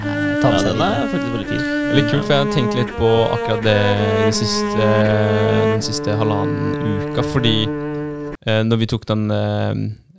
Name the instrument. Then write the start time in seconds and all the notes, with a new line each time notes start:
cello
0.02 D4
0.70 C#4
1.46 D4
2.15 G#3
2.89 A#3
3.66 B3
3.97 A3
4.32 G#3
5.07 A3
5.79 D3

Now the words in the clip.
ta med Ja, seg den er faktisk veldig fin. Veldig kult, for jeg har tenkt litt på akkurat det i det siste, den siste halvannen uka. Fordi eh, når vi tok den, eh,